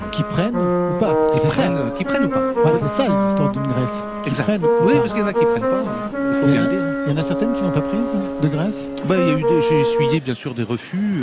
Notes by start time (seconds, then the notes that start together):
0.00 G#3
0.52 F3
1.04 D#3
1.53 C#3
2.03 C#4
2.29 C4
2.54 A#3
2.79 G#3
3.05 G3
3.54 G#3
4.61 A#3
5.07 G#3
5.33 A#3
5.60 C4
5.84 G#3
6.11 C#4
7.14 C#3
9.13 C4
9.41 A#3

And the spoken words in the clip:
qui prennent ou pas Parce que Qui prennent, euh, qui prennent ou pas. Ouais, Oui. c'est ça l'histoire d'une greffe. Qui prennent ou Oui, parce qu'il y en a qui prennent pas. hein. Il faut il bien a, le dire. il y en a certaines qui n'ont pas prise de greffe. Bah, il y a eu des, j'ai essuyé bien sûr des refus.